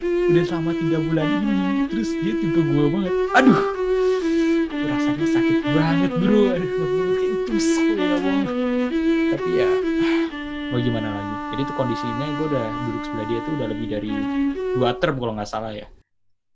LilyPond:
\new Staff \with { instrumentName = "viola" } { \time 4/4 \tempo 4 = 128 f'4 e'4. d'8 cis'4 | e'2~ e'8 fis'8 g'4 | fis'4 e'4 d'4 e'4 | d'8 cis'8 b4 fis'2 |
e'4 d'8 cis'8 b4 e'4 | fis'4 e'4 d'2~ | d'1~ | d'2 cis'4 fis'4 | }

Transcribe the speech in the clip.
udah selama tiga bulan ini. Terus dia tipe gue banget. Aduh, itu rasanya sakit banget bro. Aduh, nggak bohong kayak tusuk ya nggak bohong. Tapi ya mau gimana lagi. Jadi itu kondisinya gue udah duduk sebelah dia tuh udah lebih dari dua term kalau nggak salah ya.